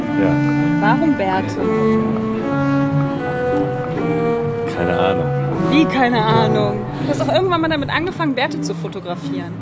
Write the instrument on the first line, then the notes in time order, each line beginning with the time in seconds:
double bass
0.00 D4
1.61 A3
2.39 C#4
3.18 B3
3.98 A#3
4.73 B3
5.55 F#3
6.31 B2